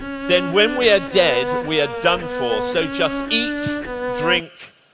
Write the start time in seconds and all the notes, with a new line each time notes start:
0.00 C#4
0.54 D4
0.84 C#4
1.11 B3
1.65 A#3
2.20 B3
2.78 C#4
3.29 D4
3.85 B3